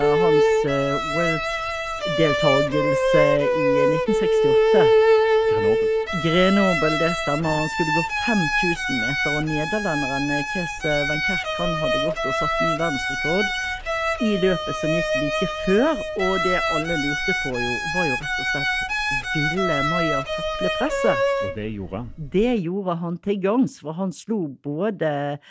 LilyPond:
\new Staff \with { instrumentName = "violin" } { \time 4/4 \tempo 4 = 89 a'4 e''2 d''4 | c''4 b'4 a'2~ | a'4 e''2 a''4 | gis''4 fis''4 gis''2 |
fis''4 dis''4 e''4 fis''4~ | fis''8 e''8 dis''2. | e''4 fis''4 gis''4 fis''4 | gis''8 fis''8 e''4 dis''4 cis''4 | }